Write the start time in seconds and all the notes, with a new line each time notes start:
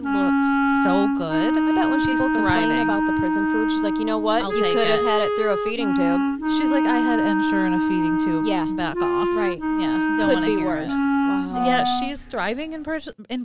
0.00 C#4
1.25 D#4
4.46 G#4
5.74 C#4
6.38 D#4
8.92 F4
9.57 D#4
10.83 C#4
11.47 B3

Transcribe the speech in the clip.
looks so good I bet when She's people complain thriving. about the prison food, she's like, you know what? I'll you could have had it through a feeding tube. She's like i had ensure in a feeding tube Yeah. back off Right. yeah don't could be worse. it. Wow. yeah she's thriving in, in